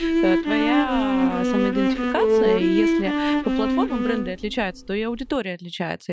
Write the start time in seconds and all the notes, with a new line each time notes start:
0.00 E4
0.44 D4
0.86 C4
1.30 B3
1.73 C4
1.96 B3
2.16 A3
2.60 E4
3.05 D4
3.43 C4
3.89 B3